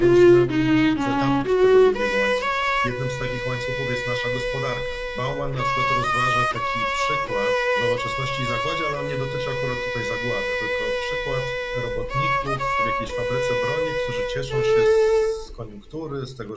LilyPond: \new Staff \with { instrumentName = "viola" } { \time 4/4 \tempo 4 = 124 f'4 dis'4 cis'4 fis'4 | b'4 cis''4 b'2~ | b'2.~ b'8 cis''8~ | cis''8 dis''4 cis''4. b'4~ |
b'8 cis''2 b'4.~ | b'1~ | b'4 cis''8. dis''16 cis''4 b'4~ | b'2 a'2 | }